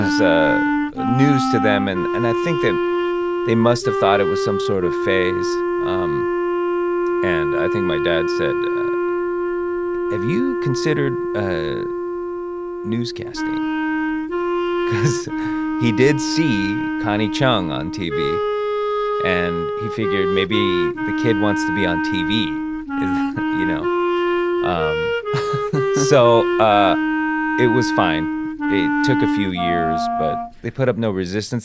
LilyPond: \new Staff \with { instrumentName = "clarinet" } { \time 4/4 \tempo 4 = 63 d'4 c'4 f'2 | g'4 f'2.~ | f'1~ | f'2 dis'4 f'4 |
dis'2. gis'4~ | gis'4 g'8 f'8 dis'2 | cis'8 dis'8 f'4 ais'8 gis'8 g'8 f'8 | dis'2 d'4 ais4 | }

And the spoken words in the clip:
was uh, news to them, and and I think that they must have thought it was some sort of phase. Um, and I think my dad said, uh, have you considered uh, newscasting? Because he did see Connie Chung on TV, and he figured maybe the kid wants to be on TV. Is you know, um, so uh, it was fine. It took a few years, but they put up no resistance.